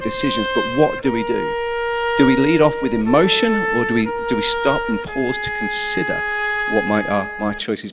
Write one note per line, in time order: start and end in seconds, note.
0.00 1.02 C5
1.03 3.05 A#4
3.05 4.04 A4
4.04 5.06 A#4
5.07 7.61 G#4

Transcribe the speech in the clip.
decisions, but what do we do? Do we lead off with emotion or do we, do we stop and pause to consider what might uh, our, my choices